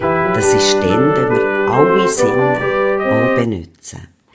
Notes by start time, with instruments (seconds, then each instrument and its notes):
0.00 tuba E3, trombone E4, horn G4, trumpet B4
0.23 tuba F#3
0.41 tuba G3, trombone D4
0.87 tuba F#3, horn A4, trumpet A4
1.29 tuba G3, trumpet B4
1.54 horn G4
1.72 tuba A3, trombone C4, horn F#4, trumpet C5
2.15 trombone B3, tuba B3, horn G4, trumpet D5
2.38 trombone D4
2.58 tuba G3, trombone G4, horn B4
2.98 tuba C4, horn C5, trumpet D#5